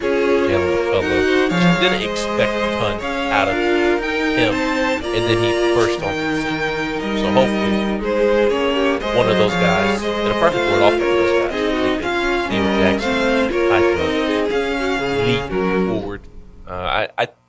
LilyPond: <<
  \new Staff \with { instrumentName = "violin" } { \time 4/4 \tempo 4 = 120 cis''2 fis''4 f''4 | dis''2 f''2 | g''4 a''4 ais''2 | g''2 dis''2 |
c''4 cis''4 dis''4 f''4 | dis''4 f''4 cis''4 dis''4 | f''4 dis''4 f''4 cis''4 | dis''4 f''2 ais'4 | }
  \new Staff \with { instrumentName = "violin" } { \time 4/4 gis'4 ais'4. c''8 cis''4 | c''2 cis''4 ais'4~ | ais'4 c''4 d''2 | ais'1 |
gis'4. g'8 c''4 cis''4 | c''2 ais'4 gis'8 fis'8 | f'4 ais'4 c''4 ais'4~ | ais'8 gis'4 fis'8 gis'4 fis'4 | }
  \new Staff \with { instrumentName = "viola" } { \time 4/4 f'2 fis'4 gis'4~ | gis'2. f'4 | dis'2 f'2 | dis'1~ |
dis'4 cis'4 gis'2~ | gis'4 f'2 dis'4 | cis'2 c'4 f'4 | dis'4 cis'2. | }
  \new Staff \with { instrumentName = "cello" } { \time 4/4 cis'4 ais4 dis'4 f8 fis8 | gis2 cis'4 d'4 | dis'4 c'4 ais2 | dis2 g2 |
gis4 ais4 gis8 fis8 f8 g8 | gis4 a4 ais4 c'4 | cis'4 g4 a4 ais4 | c'4 cis'4 cis4 fis4 | }
>>